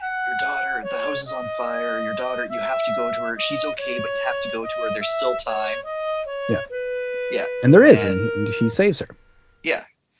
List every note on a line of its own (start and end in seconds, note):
0.00 0.82 F#5
0.82 1.24 C#5
1.25 2.49 D#5
2.49 3.32 E5
3.35 3.77 D#5
3.78 4.61 C#5
4.61 4.99 D#5
4.99 5.41 E5
5.45 5.84 C#5
5.84 6.25 D#5
6.25 6.67 C#5
6.70 7.92 B4
7.92 8.76 A#4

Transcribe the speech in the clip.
your daughter, the house is on fire. Your daughter, you have to go to her. She's okay, but you have to go to her. There's still time. Yeah. Yeah. And there is, And- and, he, and he saves her. Yeah.